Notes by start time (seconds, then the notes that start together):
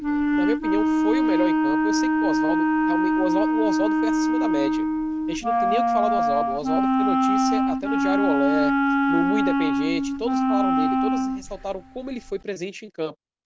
0.00 D4
0.59 D#4
5.39 A#3
6.62 C4
7.80 C#4
10.21 C4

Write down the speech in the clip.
É, na minha opinião, foi o melhor em campo. Eu sei que o Oswaldo, realmente, o Oswaldo foi acima da média. A gente não tem nem o que falar do Oswaldo. O Oswaldo foi notícia até no Diário Olé, no Mu Independente, todos falaram dele, todos ressaltaram como ele foi presente em campo.